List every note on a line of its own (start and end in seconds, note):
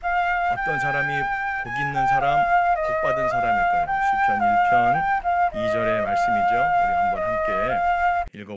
0.02 0.56 F5
0.56 1.65 G5
1.65 1.92 G#5
1.94 2.20 G5
2.20 2.75 F5
2.75 3.30 D#5
3.30 3.85 F5
3.86 4.40 G5
4.40 4.93 F5
4.93 5.20 G5
5.23 5.50 F5
5.51 6.05 D#5
6.05 7.15 F5
7.15 7.69 D#5
7.69 8.24 F5